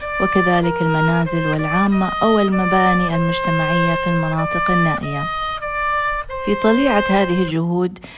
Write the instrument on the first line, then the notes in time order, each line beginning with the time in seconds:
oboe
0.00 D5
0.62 A#4
1.25 C5
1.57 D5
1.91 D#5
2.51 D5
3.11 C5
4.37 D5
5.02 D#5
5.61 D5
6.28 C5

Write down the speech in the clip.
وكذلك المنازل والعامة أو المباني المجتمعية في المناطق النائية. في طليعة هذه الجهود